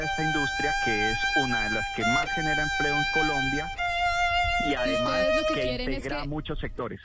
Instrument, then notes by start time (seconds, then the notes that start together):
violin
0.00 G5
2.00 F5
2.25 G5
3.77 F5
4.76 D#5